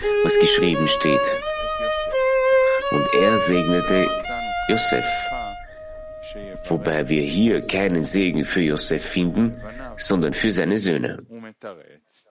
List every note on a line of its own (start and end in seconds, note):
0.01 0.72 G#4
0.72 1.41 C#5
1.41 2.12 D#5
2.12 2.81 C5
2.81 3.51 C#5
3.52 4.22 D#5
4.24 5.65 F5
5.65 10.59 D#5